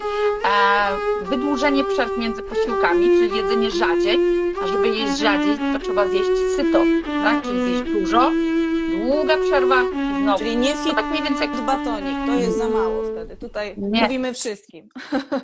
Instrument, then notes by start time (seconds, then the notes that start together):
viola
0.00 G#4
0.40 A#4
0.83 G#4
1.25 G4
2.51 A4
2.68 G4
2.89 F4
3.29 G4
3.72 F4
4.55 G4
4.97 C#4
5.18 D4
5.57 C#4
5.82 F#4
6.60 E4
7.06 D4
7.42 B3
7.85 E4
9.12 F#4
9.92 C#4
10.38 D4
11.99 C#4
12.42 A3